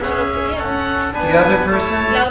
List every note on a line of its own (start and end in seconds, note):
0.00 1.14 C#4
0.00 1.11 C#4
0.00 0.57 G#4
0.00 0.57 E5
0.58 1.14 A4
0.58 1.14 F#5
1.11 1.69 B3
1.11 1.67 D4
1.11 1.70 B4
1.11 1.70 G#5
1.69 2.24 A3
1.69 2.24 E4
1.69 2.24 C#5
1.69 2.24 A5